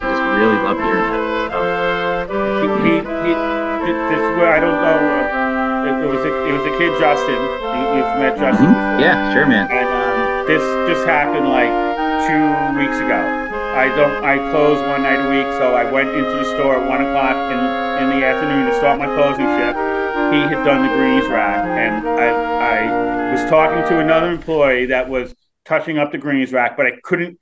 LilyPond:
<<
  \new Staff \with { instrumentName = "flute" } { \time 4/4 \tempo 4 = 79 c''2 f''4 d''4 | e''4 c''4 d''4 e''4~ | e''2 f''4 g''4~ | g''4.~ g''16 dis''4 f''4 g''16~ |
g''8. gis''2 f''4~ f''16~ | f''4 dis''4 f''2 | g''4 gis''4 g''2 | f''8 g''16 gis''16 f''2 dis''4 | }
  \new Staff \with { instrumentName = "oboe" } { \time 4/4 g'4 a'8 b'8 c''4 b'8 a'8 | b'4 a'4 g'2 | c''2. b'4~ | b'8. d''4 c''4 ais'4~ ais'16~ |
ais'8. gis'4 c''4 cis''4~ cis''16~ | cis''4 dis''4 cis''2~ | cis''4 dis''8 f''8 ais'4 c''4~ | c''8 gis'8 ais'4. gis'8 g'4 | }
  \new Staff \with { instrumentName = "clarinet" } { \time 4/4 e'2 a'4 g'4 | e'2 d'4 c'4 | g'2 a'4 d'4~ | d'8. g'2 f'4 dis'16~ |
dis'4.~ dis'16 gis'2~ gis'16~ | gis'1 | ais'4 gis'8 f'8 g'8 f'8 dis'4~ | dis'2 d'4 ais4 | }
  \new Staff \with { instrumentName = "bassoon" } { \time 4/4 c'8 b8 a4 f4 g4 | gis4 a4 b4 c'4~ | c'4 b4 a4 g4~ | g8. b4 c'4 d'4 dis'16~ |
dis'8. c'4 gis4 cis'4~ cis'16~ | cis'4 c'4 cis'4 c'4~ | c'8 ais8 c'8 d'8 dis'8 d'8 c'8 ais8 | gis8 f8 ais4 ais,4 dis4 | }
>>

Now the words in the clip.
I just really love hearing that. So he he he this where I don't know. Uh, it, it, was a it was a kid Justin. You, have met Justin mm-hmm. before. Yeah, sure, man. And um, this just happened like two weeks ago. I don't. I close one night a week, so I went into the store at one o'clock in in the afternoon to start my closing shift. He had done the greens rack, and I I was talking to another employee that was touching up the greens rack, but I couldn't